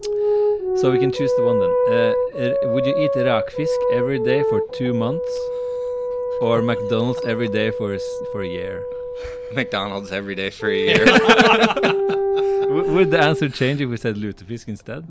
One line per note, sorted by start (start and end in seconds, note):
0.00 0.58 G#4
0.58 1.14 F#4
1.14 2.31 B4
2.32 3.49 C#5
3.52 4.11 B4
4.12 4.68 A4
4.68 10.57 B4
10.59 11.74 A4
11.74 13.50 G4